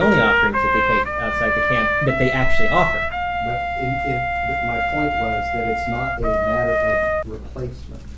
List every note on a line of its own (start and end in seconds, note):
0.00 0.51 A#4
0.53 1.04 C5
1.05 2.07 D5
2.07 3.10 E5
3.11 6.21 F5
6.23 7.23 D#5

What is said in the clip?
only offerings that they take outside the camp that they actually offer. But in, in, my point was that it's not a matter of replacement.